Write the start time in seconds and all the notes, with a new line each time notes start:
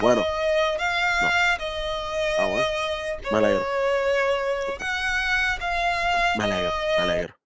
0.00 D#5
0.78 F5
1.58 D#5
3.23 C#5
4.78 F#5
5.60 F5
6.39 D#5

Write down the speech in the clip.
Bueno, Ah, bueno, me alegro. ok. Me alegro. Me alegro.